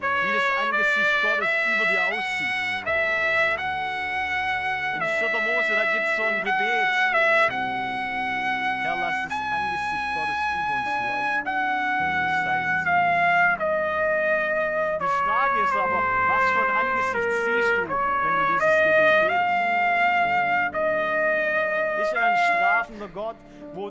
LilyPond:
\new Staff \with { instrumentName = "trumpet" } { \time 4/4 \tempo 4 = 84 cis''4 d''4 e''4 fis''4 | e''4 fis''2 e''4~ | e''4 fis''4 e''8 fis''4.~ | fis''4 gis''2. |
fis''2 f''4 dis''4~ | dis''4 cis''4 c''2 | ais'4 cis''4 dis''4 f''4~ | f''4 dis''2 f''4 | }